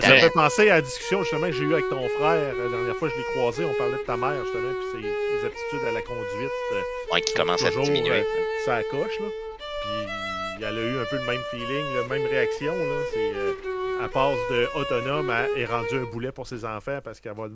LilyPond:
\new Staff \with { instrumentName = "violin" } { \time 4/4 \tempo 4 = 119 b'2 ais'4 fis'4 | gis'4 fis'4 ais'4 gis'4 | fis'2 gis'4 ais'4 | b'2 a'2~ |
a'2. d''4 | e''4 d''2 cis''4 | a'4 b'4 a'8 g'8 fis'4 | b'4 cis''4 fis'8 gis'8 ais'4 | }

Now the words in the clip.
Ça, me fait penser à la discussion justement que j'ai eue avec ton frère. La dernière fois, je l'ai croisé. On parlait de ta mère justement, puis ses aptitudes à la conduite. euh, ouais, qui commence à toujours, diminuer. ça coche, là. Puis elle a eu un peu le même feeling, la même réaction, là. C'est. euh, elle passe de autonome à est rendue un boulet pour ses enfants parce qu'elle va